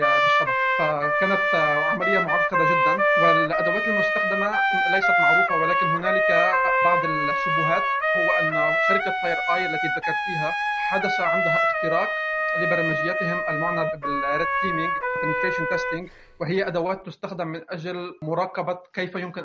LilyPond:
\new Staff \with { instrumentName = "trumpet" } { \time 4/4 \tempo 4 = 120 d''4 c''4 d''2 | e''8 d''8 c''4 d''4 dis''4~ | dis''4 g''4 f''4 cis''4 | dis''4 c''4 cis''2 |
dis''4 e''4 fis''2 | gis''2 fis''8 e''4 dis''8~ | dis''1 | cis''2 b'2 | }